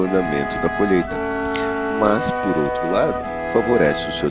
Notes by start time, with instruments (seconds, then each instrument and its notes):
0.00 bassoon G#3, clarinet B3, oboe G#4, flute E5
1.06 bassoon A3, clarinet C#4, oboe F#4
2.14 bassoon B3, clarinet B3, flute D#5
3.21 bassoon E3, oboe G#4, flute E5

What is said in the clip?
andamento da colheita, mas, por outro lado, favorece o seu